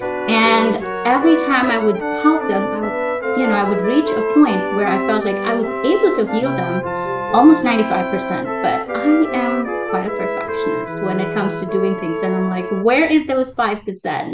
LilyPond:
<<
  \new Staff \with { instrumentName = "trumpet" } { \time 4/4 \tempo 4 = 149 b'2 cis''4 d''4 | e''8 fis''16 g''16 fis''4 d''4 e''4 | f''4 e''8 d''8 c''4 d''4 | e''4 d''4 e''4. f''8 |
g''4 a''2 g''4~ | g''4 e''4 f''4 e''4 | d''4 e''4 c''4 b'4~ | b'4 cis''2. | }
  \new Staff \with { instrumentName = "horn" } { \time 4/4 fis'4 b'4 ais'4 b'4 | a'2. b'4 | c''4 b'4 a'4 g'4~ | g'2.~ g'8 gis'8 |
c''1~ | c''2 d''4 c''4 | b'8 a'8 b'4 a'4 gis'4~ | gis'4 a'2. | }
  \new Staff \with { instrumentName = "trombone" } { \time 4/4 d'2 fis'2 | e'4 d'2. | c'8 d'8 e'2 d'4 | c'4 g4 c'4. d'8 |
e'4 f'2 e'4~ | e'4 a'4 g'2 | gis'8 a'8 e'2.~ | e'1 | }
  \new Staff \with { instrumentName = "tuba" } { \time 4/4 b4 g4 fis4 b4 | cis'4 d'4 c'4 b4 | a4 gis4 a4 b4 | c'4 b4 c'2 |
c4 f8 g8 a8 f8 c'4~ | c'2 b4 c'4 | f'4 gis4 a4 e4~ | e4 a2. | }
>>